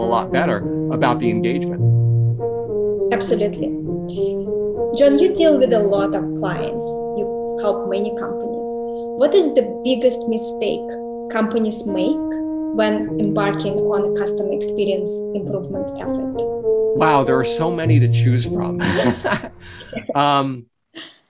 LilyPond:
\new Staff \with { instrumentName = "tuba" } { \time 4/4 \tempo 4 = 101 fis8 f8 dis4 f4 ais,4 | ais8 gis8 g8 f8 dis8 f8 g8 gis8 | ais8 gis8 g8 f8 dis4 ais4~ | ais1~ |
ais1 | dis'2 dis4 gis4~ | gis2 cis8 cis'8 c'8 ais8 | a4 ais4 ais,4 f4 | }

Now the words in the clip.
a lot better about the engagement. Absolutely. Jon, you deal with a lot of clients. You help many companies. What is the biggest mistake companies make when embarking on a customer experience improvement effort? Wow, there are so many to choose from. um,